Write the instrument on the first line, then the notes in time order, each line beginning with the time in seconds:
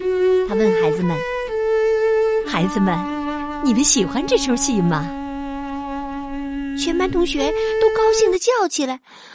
viola
0.00 F#4
0.49 A4
1.01 B4
1.48 A4
2.44 D4
3.93 C#4
7.37 A4